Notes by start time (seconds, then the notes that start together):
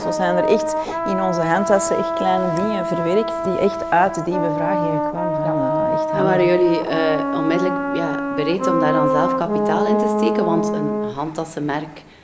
0.00 D#4
0.88 E4
4.30 D4
5.14 D#4
6.88 C#4
8.58 C4
9.43 G#3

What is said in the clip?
Zo zijn er echt in onze handtassen echt kleine dingen verwerkt die echt uit die bevragingen kwamen. Van, ja. uh, echt en waren jullie uh, onmiddellijk ja, bereid om daar dan zelf kapitaal in te steken? Want een handtassenmerk